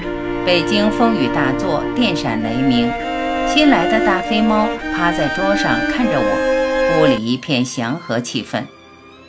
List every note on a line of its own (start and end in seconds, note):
0.00 2.40 A#2
0.00 3.00 D4
0.00 2.40 F4
0.00 2.41 A#4
2.40 3.00 A#3
2.40 6.00 A#4
2.40 4.79 F5
3.00 3.58 C4
3.00 3.60 D#4
3.58 4.18 D4
3.58 4.22 F4
4.19 4.79 A#3
4.19 4.80 D4
4.79 7.18 D#4
4.79 5.39 D#4
4.79 5.97 G5
5.39 5.98 D4
5.97 7.18 C4
5.97 7.18 C5
5.97 7.17 G#5